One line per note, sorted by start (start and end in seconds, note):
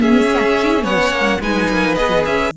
0.00 1.40 C#4
0.00 0.84 C#4
0.00 0.83 G#4
0.00 0.84 E5
0.83 1.10 B3
0.83 1.39 C#5
0.83 1.41 F#5
1.10 1.38 A#3
1.40 1.68 G#3
1.40 1.96 D#4
1.40 2.51 B4
1.40 1.95 G#5
1.69 1.96 A#3
1.95 2.24 B3
1.95 2.51 G#4
1.95 2.23 D#5
2.25 2.51 C#4
2.25 2.51 E5